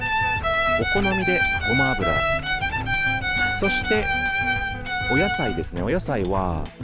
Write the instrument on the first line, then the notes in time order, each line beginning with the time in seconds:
violin
0.00 A5
0.43 E5
0.81 F#5
1.03 G5
1.11 A5
1.21 G5
1.60 F#5
2.01 E5
2.43 F#5
2.61 G5
2.71 A5
2.85 G5
3.20 F#5
3.63 G5
3.83 F#5
4.01 G5
4.85 F#5